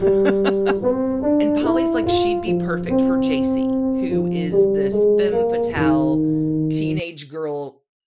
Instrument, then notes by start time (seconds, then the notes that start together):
tuba
0.00 G3
0.82 C4
1.22 D4
1.64 E4
2.06 F4
2.46 F3
2.89 C4
4.10 F3
4.52 G3
4.91 G#3
5.31 A#3
5.76 D#3